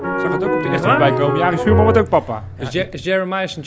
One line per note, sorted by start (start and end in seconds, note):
0.00 0.22 F#3
0.00 0.41 C#4
0.00 0.62 F#4
0.00 0.43 A#4
0.22 0.41 F3
0.41 0.62 D#3
0.41 0.63 B3
0.41 0.82 B4
0.62 0.83 C#3
0.62 0.83 C#4
0.62 0.80 F4
0.80 1.22 B2
0.80 1.22 D#4
0.80 1.41 F#4
0.80 1.02 A#4
1.03 1.64 G#4
1.22 1.63 C#3
1.22 1.53 C#4
1.44 1.64 F4
1.55 1.65 B3
1.64 2.07 F#2
1.64 2.06 A#3
1.64 2.05 C#4
1.64 2.05 F#4